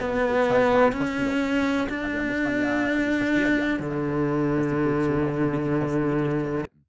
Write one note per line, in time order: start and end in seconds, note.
0.00 0.92 B3
0.92 1.87 C#4
1.88 3.79 D4
3.79 6.65 D3